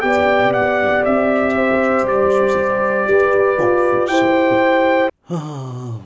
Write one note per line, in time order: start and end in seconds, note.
0.00 1.04 B3
0.00 5.08 G4
0.00 1.55 D5
0.00 0.51 G5
0.53 1.03 F#5
1.04 2.02 C4
1.04 2.06 E5
1.55 3.07 C5
2.02 3.04 G3
2.02 4.07 D5
3.06 3.57 G4
3.06 4.10 B4
3.57 4.08 F4
4.07 5.10 E4
4.07 5.10 C5
4.07 5.09 G5